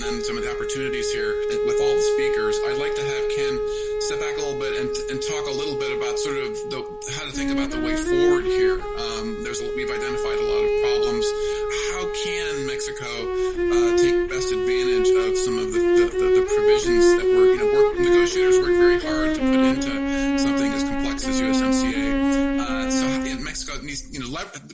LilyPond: \new Staff \with { instrumentName = "viola" } { \time 4/4 \tempo 4 = 82 gis'1~ | gis'1~ | gis'2 cis'8 dis'8 f'8 fis'8 | gis'1~ |
gis'2 fis'8 f'4 fis'8~ | fis'4. f'8 fis'8 gis'8 f'8 fis'8 | gis'8 f'8 fis'8 f'8 dis'8 c'8 cis'4~ | cis'4 c'4 cis'4 c'4 | }